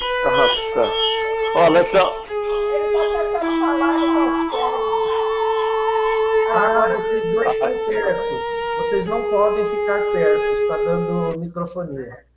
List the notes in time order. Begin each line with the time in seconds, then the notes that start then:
0.01 B4
0.55 A4
2.28 G#4
3.41 E4
4.52 A4
7.93 A#4
9.05 G#4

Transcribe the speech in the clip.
Nossa. Olha só. Ele está tentando falar e não consegue. Ah, vocês dois estão perto. Vocês não podem ficar perto, está dando microfonia.